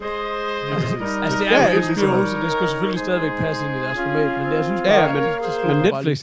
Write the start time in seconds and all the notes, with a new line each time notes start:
0.00 G#3 G#4 C5 D#5
0.98 G3 D#4 A#4
1.46 F3 G#4
1.97 G3 A#4 C#5
2.46 D#3
2.94 G#3 G#4 C5
3.92 C#4 F4 F5
4.42 C4
4.91 A#3 A#4 C#5
5.40 G#4 C5